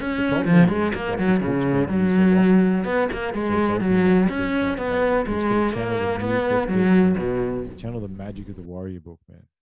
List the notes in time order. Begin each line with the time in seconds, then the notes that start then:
0.00 C#4
0.45 F3
0.68 G#3
0.94 A#3
1.17 F#3
1.40 C#3
1.88 F#3
2.84 B3
3.12 A#3
3.33 G#3
3.80 F#3
4.29 C#4
4.77 B3
5.26 G#3
5.73 A#3
6.20 B3
6.67 F#3
7.17 B2